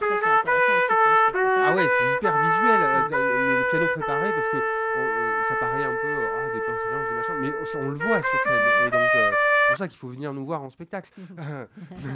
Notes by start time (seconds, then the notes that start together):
0.01 G#4
0.21 A4
0.46 B4
0.88 A4
1.34 F#4
1.76 B4
2.23 A4
3.11 B4
4.00 A4
7.99 A#4
8.23 C5
8.44 D5
8.91 D#5
9.31 D5